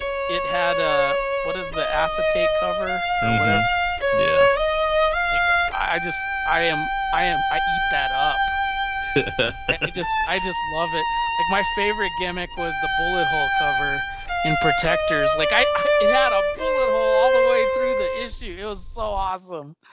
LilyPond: \new Staff \with { instrumentName = "violin" } { \time 4/4 \tempo 4 = 105 cis''2. dis''4~ | dis''4 f''2 cis''4 | dis''4 f''4 g''2~ | g''1~ |
g''4. a''8 ais''2~ | ais''2 g''2~ | g''4 f''4 dis''4 d''4~ | d''4 c''2. | }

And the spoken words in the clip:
it had a what is the acetate cover or Mhm. whatever. yeah. Like I just I am I am I eat that up. I, I just I just love it. Like my favorite gimmick was the bullet hole cover in Protectors. Like I, I it had a bullet hole all the way through the issue. It was so awesome.